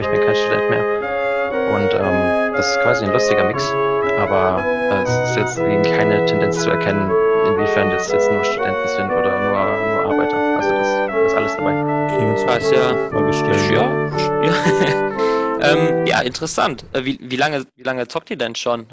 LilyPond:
<<
  \new Staff \with { instrumentName = "trumpet" } { \time 4/4 \tempo 4 = 119 dis''2 f''4 fis''4 | gis''4 f''4 dis''4 cis''4 | e''8 fis''8 gis''4 fis''4 e''4~ | e''4 b'4 cis''4 dis''4 |
e''4 fis''4 d''4 e''4 | fis''4 g''4 e''4 f''8 e''8~ | e''2 d''2 | a'4 b'4 a'4 g'4 | }
  \new Staff \with { instrumentName = "horn" } { \time 4/4 c''2 cis''2 | dis''4 cis''4 c''4 gis'4~ | gis'8 a'8 b'4. fis'8 gis'4~ | gis'2 a'2 |
b'4 cis''4 b'4 a'4~ | a'4 b'4 a'2 | ais'4 a'8 g'8 fis'2 | a'4 g'4 e'2 | }
  \new Staff \with { instrumentName = "trombone" } { \time 4/4 gis'2. ais'4 | gis'2~ gis'8 fis'8 e'4~ | e'2 dis'4 b4~ | b4 e'2 fis'4 |
b4 fis'2 e'4 | d'2 cis'4 d'4~ | d'4 cis'4 a2 | d'2 c'4 b4 | }
  \new Staff \with { instrumentName = "tuba" } { \time 4/4 gis2 cis'4 c'8 ais8 | c'4 cis'4 gis4 cis4 | cis'4 b4 b,4 e4~ | e2 a4 gis8 fis8 |
gis4 ais4 b4 cis'4 | d'4 g4 a4 d4 | g4 a4 d2 | fis4 g4 a4 e4 | }
>>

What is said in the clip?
Ich bin kein Student mehr. Und ähm, das ist quasi ein lustiger Mix. Aber äh, es ist jetzt keine Tendenz zu erkennen, inwiefern das jetzt nur Studenten sind oder nur, nur Arbeiter. Also das, das ist alles dabei. Clemens, Was ja, Frage stellen. ja, ja, ähm, ja, interessant. Äh, wie, wie, lange, wie lange zockt ihr denn schon?